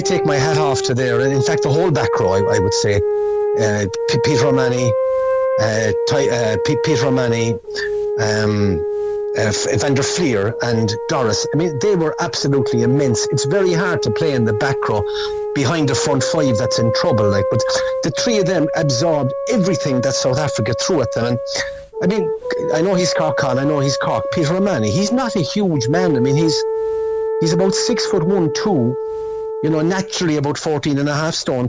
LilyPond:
\new Staff \with { instrumentName = "horn" } { \time 4/4 \tempo 4 = 63 g'4 gis'4 ais'4 gis'4 | ais'4 c''4 ais'2 | gis'2. ais'4~ | ais'4 gis'2.~ |
gis'8 ais'8 c''2 cis''4~ | cis''2. a'8 b'8 | cis''2. a'4~ | a'1 | }